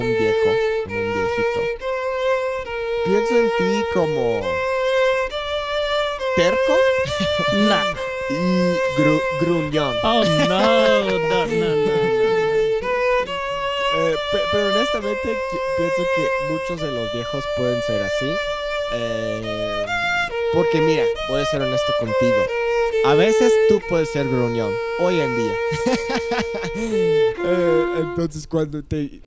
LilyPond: \new Staff \with { instrumentName = "violin" } { \time 4/4 \tempo 4 = 68 a'4 ais'4 c''4 ais'4~ | ais'4 c''4 d''4 c''4 | d''4 c''2 d''4 | c''8 ais'8 a'4. b'8 cis''4 |
d''4 c''2 d''4~ | d''2 dis''8 f''8 ais'4 | dis''8 d''8 c''8 ais'8 a'4 ais'4~ | ais'2~ ais'8 a'8 f'4 | }